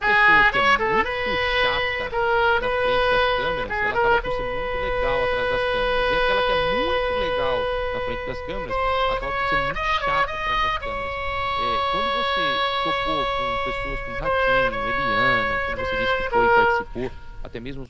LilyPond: \new Staff \with { instrumentName = "oboe" } { \time 4/4 \tempo 4 = 114 gis'4 cis''8 a'8 b'2 | ais'4 b'2 gis'8 ais'8 | b'1~ | b'1~ |
b'8 c''4 cis''4 dis''8 cis''8 dis''8~ | dis''8 cis''2.~ cis''8~ | cis''2. c''4 | cis''2 c''4 ais'4 | }